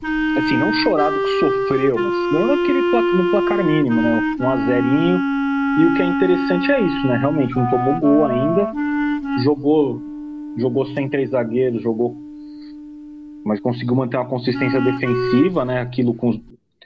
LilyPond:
\new Staff \with { instrumentName = "clarinet" } { \time 4/4 \tempo 4 = 124 dis'2 g'2 | f'1 | dis'4 cis'2.~ | cis'2.~ cis'8 b8~ |
b8 a4. d'4 cis'8 d'8~ | d'1~ | d'1~ | d'2 cis'4 fis'4 | }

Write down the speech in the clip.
assim, não chorado que sofreu, mas ganhou naquele no placar mínimo, né? Um a zerinho e o que é interessante é isso, né? Realmente não tomou gol ainda, jogou jogou sem três zagueiros, jogou, mas conseguiu manter uma consistência defensiva, né? Aquilo com os,